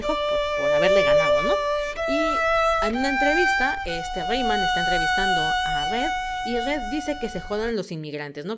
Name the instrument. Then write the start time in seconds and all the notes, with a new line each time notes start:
violin
0.02 D5
1.96 E5
2.93 G5
3.87 F#5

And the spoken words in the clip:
por, por haberle ganado, ¿no? Y en una entrevista, este Rayman está entrevistando a Red y Red dice que se jodan los inmigrantes, ¿no?